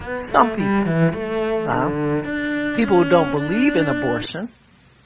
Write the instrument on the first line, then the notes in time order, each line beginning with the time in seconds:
cello
0.00 B3
0.30 A3
0.58 G3
0.85 E3
1.13 A3
1.73 D3
2.24 D4
2.83 C#4
3.37 D4